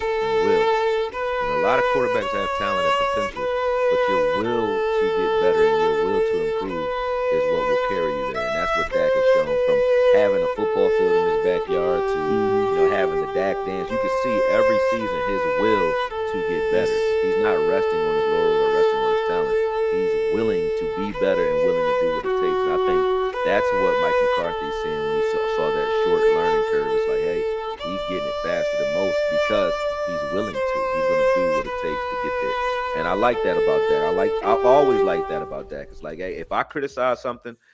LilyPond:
\new Staff \with { instrumentName = "violin" } { \time 4/4 \tempo 4 = 54 a'4 b'4 cis''4 b'4 | a'2 b'4. e''8 | c''8 b'4 a'4 g'4.~ | g'8 c''4 b'4 a'4.~ |
a'2. b'4 | fis'4 b'4 a'2~ | a'4 d''2~ d''8 c''8~ | c''8 b'4. a'4 g'4 | }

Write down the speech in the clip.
and will. You know, a lot of quarterbacks have talent and potential, but your will to get better and your will to improve is what will carry you there. And that's what Dak has shown from having a football field in his backyard to, Mhm. you know, having the Dak dance. You can see every season his will to get better. Yes. He's not resting on his laurels or resting on his talent. He's willing to be better and willing to do what it takes. And I think that's what Mike McCarthy's seeing when he saw, saw that short learning curve. It's like, hey, he's getting it faster than most because he's willing to. He's going to do what it takes to get there. And I like that about Dak. I like I've always liked that about Dak. It's like, hey, if I criticize something,